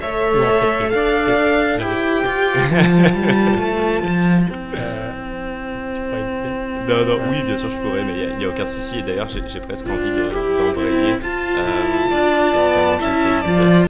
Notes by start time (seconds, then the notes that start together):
0.00 A3 A4 C#5 E5
0.89 D4 D5 F5
1.79 E4 G4 C5 G5
2.25 F4
2.69 F3 F4 A5
3.14 G3
3.57 A3
4.02 F3
4.48 C4 E4 G5
9.85 D4 F4
10.30 E4 G4
10.75 C4 E4
11.21 F4 A5
11.63 E4
12.10 D4 D5
12.54 B3
12.99 C#4 E4 E5
13.41 F3 F4 D5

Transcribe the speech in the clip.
ou entreprise. Et j'avais coupé. T'inquiète. Euh, tu pourrais éditer? Non, non, oui, bien sûr, je pourrais, mais il n'y a, aucun souci. Et d'ailleurs, j'ai presque envie d'embrayer. Euh, évidemment, j'ai été user.